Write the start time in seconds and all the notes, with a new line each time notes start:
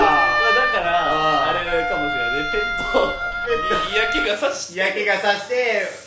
0.00 D5
0.82 D#5
1.65 F5
3.49 D#5
3.90 F5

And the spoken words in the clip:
まあだからあーあれかもしれないね。ペットペットに嫌気がさして日焼けがさして